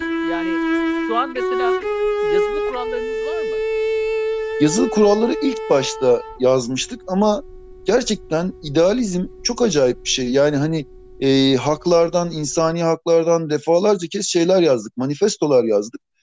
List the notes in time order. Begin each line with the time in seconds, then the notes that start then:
0.00 E4
1.36 F#4
1.82 G#4
2.74 A4
6.36 F#4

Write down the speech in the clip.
yani şu an mesela yazılı kurallarınız var mı? Yazılı kuralları ilk başta yazmıştık ama gerçekten idealizm çok acayip bir şey. Yani hani e, haklardan, insani haklardan defalarca kez şeyler yazdık, manifestolar yazdık.